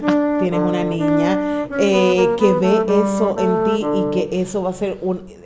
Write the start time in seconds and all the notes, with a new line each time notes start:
0.00 D4
0.50 D3
0.97 D4
1.69 C#4
1.91 B3
2.16 A#3
2.38 B3
2.61 A3
2.86 G3
3.35 A3
3.79 D3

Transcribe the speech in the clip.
Ah. Tienes una niña. Eh, que ve eso en ti y que eso va a ser un